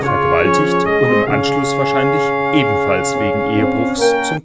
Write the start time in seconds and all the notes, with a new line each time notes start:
0.00 C#3 F4 G#4 C#5
0.40 F3 C#4
0.84 G#3 D#5
1.07 C4
1.26 C#3 C#4 F5
3.14 C#4
3.57 C4
3.96 A#3 A#4 G5